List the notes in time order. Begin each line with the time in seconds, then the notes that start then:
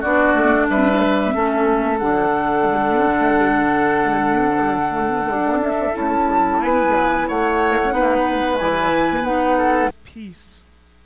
0.00 B3 D4 F#4 D5
0.33 A3
0.69 G3 B4 E5
1.33 A3 C#4 A4
1.98 D3 D4 F#5
5.28 D4
5.63 E5
5.92 C#4 E4 A5
6.62 B3 B4 G#5
7.27 A3 C#5 F#5
7.90 B3 D#4 B4
8.58 E3 E4 G#5
9.22 B3 D#4 F#5
9.57 A4